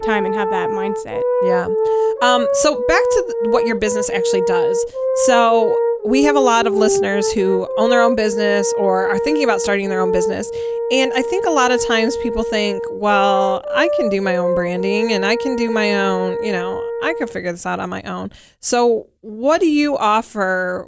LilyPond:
\new Staff \with { instrumentName = "horn" } { \time 4/4 \tempo 4 = 110 a'2 b'4 a'4 | cis''4 b'4 ais'4 b'8 ais'8~ | ais'4 c''4 ais'4 gis'4 | g'4 a'8 ais'8 c''4 ais'4~ |
ais'2 a'4 ais'4~ | ais'1 | c''4 d''4 c''4 ais'4~ | ais'1 | }